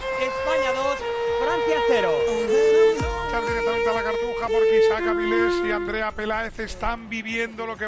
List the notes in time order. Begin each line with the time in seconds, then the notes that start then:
0.00 C5
0.99 A#4
2.47 A4
2.96 A#4
4.47 A4
4.98 F4